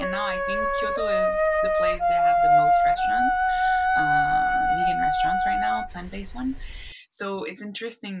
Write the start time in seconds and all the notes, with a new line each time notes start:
0.00 C#5
0.97 D#5
1.99 F5
2.95 F#5